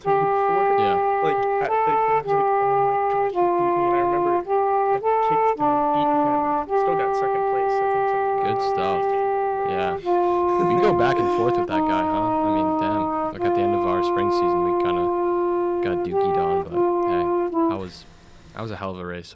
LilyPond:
\new Staff \with { instrumentName = "saxophone" } { \time 4/4 \tempo 4 = 108 g'2. a'4 | g'2 f'2 | g'4 a'4 d'2 | g'1~ |
g'2 f'2~ | f'4 dis'2. | f'1~ | f'4 g'4 f'4. e'8 | }